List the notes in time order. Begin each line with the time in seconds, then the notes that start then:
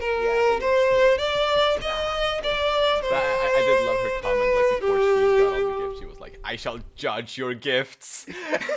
0.00 A#4
0.60 C5
1.18 D5
1.81 D#5
2.43 D5
3.01 C5
4.22 B4
4.80 G4